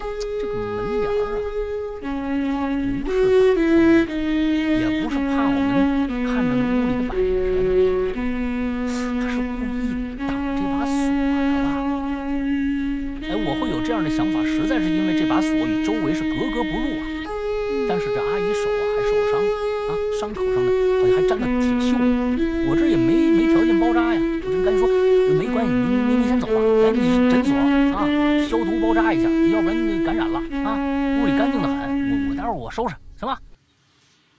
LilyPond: \new Staff \with { instrumentName = "viola" } { \time 4/4 \tempo 4 = 59 gis'2 cis'4 fis'8 e'8 | dis'4 cis'4 b4 fis4 | b2 cis'2~ | cis'4 dis'2.~ |
dis'4 gis'2. | fis'4 b4 e'2 | fis'4 b4 a8 b8 cis'8 d'8 | e'2 cis'2 | }